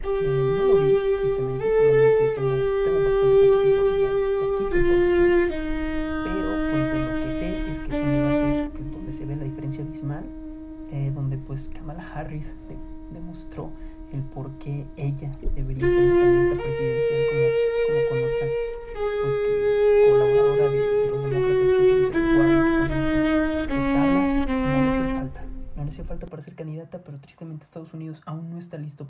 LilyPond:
\new Staff \with { instrumentName = "viola" } { \time 4/4 \tempo 4 = 76 g'2 a'4 g'4~ | g'2 f'4 dis'4~ | dis'2 d'4 dis'4~ | dis'1~ |
dis'1 | f'4 ais'2. | gis'2. fis'4 | e'4 dis'4 cis'4 c'4 | }